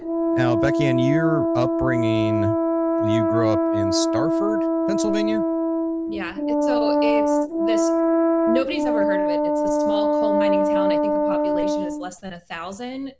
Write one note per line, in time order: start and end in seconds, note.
0.00 6.35 E4
6.36 7.49 D4
7.49 8.64 E4
8.67 12.13 D4